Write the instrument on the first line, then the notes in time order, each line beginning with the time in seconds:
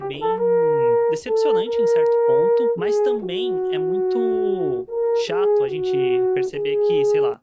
horn
0.00 G4
0.21 A4
0.38 A#4
1.26 A4
1.66 A#4
2.77 G#4
3.22 F#4
4.88 A#4
5.27 G#4
5.67 F#4
6.53 G#4